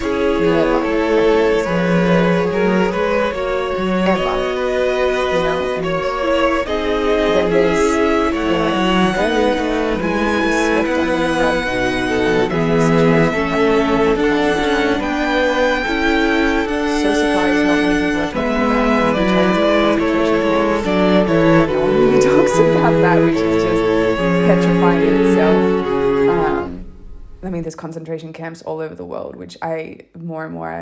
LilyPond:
<<
  \new Staff \with { instrumentName = "violin" } { \time 4/4 \tempo 4 = 72 cis''1~ | cis''4 dis''2 cis''4 | dis''4 e''4 fis''2 | gis''4 fis''2 e''4~ |
e''4 fis''4 g''2 | fis''2 e''4 d''4 | cis''4 d''8 cis''8 b'2 | cis''2 a'4 gis'4 | }
  \new Staff \with { instrumentName = "violin" } { \time 4/4 gis'4 a'4 b'4 ais'8 b'8 | cis''4. b'4. cis''4 | gis'2 cis''4 b'4~ | b'2~ b'8 a'8 gis'4 |
a'2 b'4 a'4~ | a'2 b'2 | a'2. gis'4 | a'4 gis'4. fis'4 f'8 | }
  \new Staff \with { instrumentName = "viola" } { \time 4/4 e'2 gis'2 | fis'2.~ fis'8 e'8 | dis'4 e'2 dis'4 | e'2 dis'4 b4 |
cis'4 d'2 e'4 | d'2 b4 e'4~ | e'4 d'8 e'8 fis'4 e'4~ | e'4 cis'2. | }
  \new Staff \with { instrumentName = "cello" } { \time 4/4 cis'8 b8 a4 f4 fis8 gis8 | ais8 fis8 b2 ais4 | c'4 cis'4 a8 fis8 b8 a8 | gis8 a8 b4 b,4 e4 |
a4 d'8 cis'8 b4 cis'4 | d'2 gis4 fis8 gis8 | a8 gis8 fis8 e8 d4 e4 | a,4 f4 fis4 cis4 | }
>>